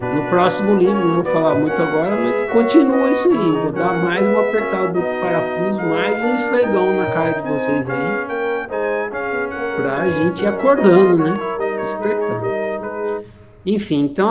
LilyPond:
<<
  \new Staff \with { instrumentName = "trumpet" } { \time 4/4 \tempo 4 = 145 b'2 cis''4 d''8 b'8 | fis''4 e''2 dis''4 | cis''4 fis''4 e''2 | dis''2 f''2 |
g''2 gis''4 f''4 | g''4 gis''4 f''4 fis''4 | gis''4 fis''8 e''8 dis''4 cis''4 | dis''8 cis''8 b'8 cis''8 dis''4 b'4 | }
  \new Staff \with { instrumentName = "horn" } { \time 4/4 fis'1~ | fis'4 b'4 cis''4 b'4 | gis'4 ais'4 b'4 fis'4~ | fis'2 b'4 ais'4~ |
ais'2 c''4 gis'4 | ais'4 c''4 gis'4 ais'4 | b'4 ais'4 fis'8 gis'8 ais'4~ | ais'4 gis'4 ais'4 gis'4 | }
  \new Staff \with { instrumentName = "trombone" } { \time 4/4 d'2 cis'4 b4 | cis'4 gis'4 fis'2 | e'8 dis'8 cis'4 b4 cis'4 | dis'2. d'4 |
dis'2. cis'4~ | cis'4 dis'4 cis'2~ | cis'2 dis'8 f'8 fis'8 e'8 | dis'1 | }
  \new Staff \with { instrumentName = "tuba" } { \time 4/4 b,4 b4 ais4 b4 | ais4 gis4 ais4 b4 | e4 fis4 gis4 ais4 | b2 gis4 ais4 |
dis'4 cis'4 c'4 b4 | ais4 gis4 cis'8 b8 ais8 gis8 | fis8 f8 fis4 b4 fis4 | g4 gis4 g4 gis4 | }
>>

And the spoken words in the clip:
no próximo livro, não vou falar muito agora, mas continua isso aí. Vou dar mais uma apertada no parafuso, mais um esfregão na cara de vocês aí, para a gente ir acordando, né? Despertando. Enfim, então